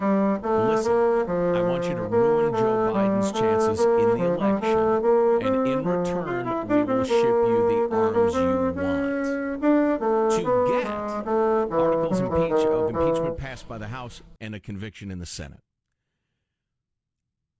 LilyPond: \new Staff \with { instrumentName = "bassoon" } { \time 4/4 \tempo 4 = 144 g4 a4 ais4 f4~ | f4 ais4 a4 g4 | a4 ais4 f8 g8 a4 | ais4 c'4 f4 f'8 e'8 |
d'8 c'8 ais2 a8 ais8 | c'4 cis'2 d'4 | a4 b4 gis4 a4 | e4 fis8 e8 dis4 e4 | }